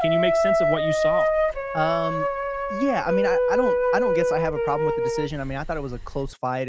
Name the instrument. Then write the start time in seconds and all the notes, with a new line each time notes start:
flute
0.00 E5
0.76 D#5
1.54 C#5
3.06 B4
4.53 A#4